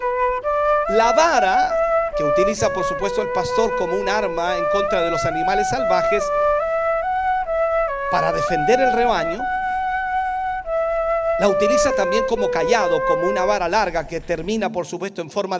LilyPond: \new Staff \with { instrumentName = "flute" } { \time 4/4 \tempo 4 = 141 b'4 d''4 e''4 fis''4 | e''4 d''4 cis''4 b'4~ | b'2~ b'8 d''4 e''8~ | e''8 fis''4 e''4 d''4 e''8~ |
e''8 fis''4 e''4 cis''4 d''8 | fis''4. e''8 fis''2~ | fis''4 e''2 d''4 | c''4 b'4 c''2 | }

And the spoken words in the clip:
La vara, que utiliza por supuesto el pastor como un arma en contra de los animales salvajes, para defender el rebaño, la utiliza también como callado, como una vara larga que termina por supuesto en forma